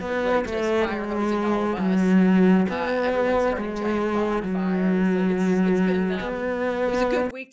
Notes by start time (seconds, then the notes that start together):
0.00 B3
0.45 A3
0.88 G#3
1.78 F#3
2.68 B3
3.57 G#3
4.42 F#3
6.20 B3